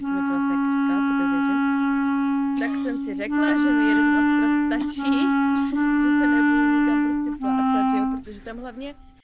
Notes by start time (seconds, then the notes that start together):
0.00 C#4
3.28 D4
4.95 C#4
5.72 D4
7.38 C4